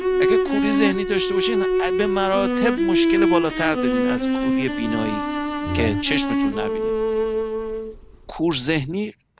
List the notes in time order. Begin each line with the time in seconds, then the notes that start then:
0.00 F#4
0.46 C#4
0.92 F#4
2.32 B3
2.77 E4
3.50 D#4
3.72 B3
4.18 C4
4.66 D4
6.05 C#4
6.51 A3